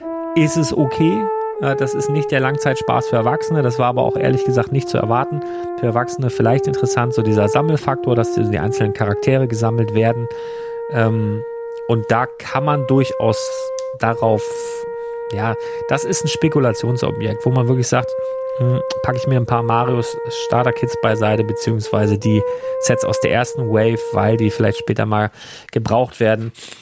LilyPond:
\new Staff \with { instrumentName = "horn" } { \time 4/4 \tempo 4 = 77 e'4 a'4 gis'4 a'4~ | a'4 g'4 f'2 | g'4 a'4 f'4 g'8 gis'8 | ais'1 |
c''2 ais'2~ | ais'2. c''4~ | c''4 ais'2. | a'8 b'8 c''4 ais'2 | }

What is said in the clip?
ist es okay. Das ist nicht der Langzeitspaß für Erwachsene. Das war aber auch ehrlich gesagt nicht zu erwarten. Für Erwachsene vielleicht interessant, so dieser Sammelfaktor, dass die einzelnen Charaktere gesammelt werden. Ähm, und da kann man durchaus darauf, ja, das ist ein Spekulationsobjekt, wo man wirklich sagt, hm, packe ich mir ein paar Marios Starter Kits beiseite, beziehungsweise die Sets aus der ersten Wave, weil die vielleicht später mal gebraucht werden